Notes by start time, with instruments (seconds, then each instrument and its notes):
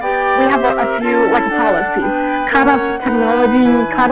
0.00 bassoon B3, clarinet G4, oboe D5, flute G5
0.51 bassoon C4, oboe C5, flute E5
0.76 oboe A#4
1.00 bassoon C#4, clarinet F4, oboe A4, flute A5
1.27 clarinet E4
1.49 bassoon D4, clarinet D4, flute F#5
1.99 bassoon B3, oboe B4, flute G5
2.48 bassoon A#3, clarinet C#4, oboe C#5, flute F#5
2.99 bassoon B3, clarinet D#4, oboe B4
3.61 bassoon E3, clarinet E4, flute G#5
3.87 clarinet D#4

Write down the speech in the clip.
we have a, a few like policies, cut off technology, cut